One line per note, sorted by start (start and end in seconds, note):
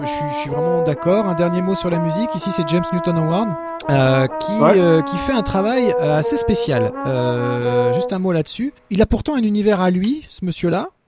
0.00 0.48 D4
0.50 0.95 B3
0.95 1.91 E4
1.92 2.40 D#4
2.40 3.83 E4
3.83 4.05 D#4
4.05 4.29 C#4
4.29 4.76 D#4
4.76 5.71 C#4
5.71 6.18 B3
6.20 6.68 A#3
6.68 6.92 B3
6.92 7.13 C#4
7.13 7.36 D#4
7.36 7.60 C#4
7.63 8.11 B3